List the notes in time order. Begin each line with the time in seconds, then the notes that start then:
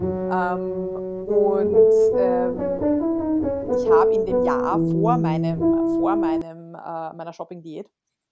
0.00 F#3
1.27 G#3
1.72 A3
2.12 B3
2.58 C#4
2.81 D4
3.00 E4
3.19 D#4
3.42 C#4
3.68 B3
3.84 A3
4.29 B3
4.70 E3
5.60 E4